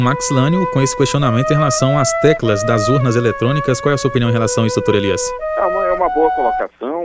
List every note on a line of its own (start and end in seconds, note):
0.00 1.18 B4
1.20 1.78 D#5
1.78 2.38 E5
2.42 2.99 D#5
2.99 4.19 C#5
4.23 5.39 B4
5.39 5.99 D#5
6.02 6.62 F#5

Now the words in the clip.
Max Lânio, com esse questionamento em relação às teclas das urnas eletrônicas. Qual é a sua opinião em relação a isso, doutor Elias? É uma, é uma boa colocação.